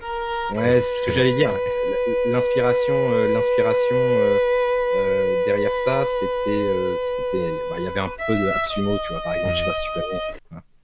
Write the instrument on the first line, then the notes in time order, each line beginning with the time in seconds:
violin
0.00 A#4
0.56 B4
8.18 E5
8.69 D#5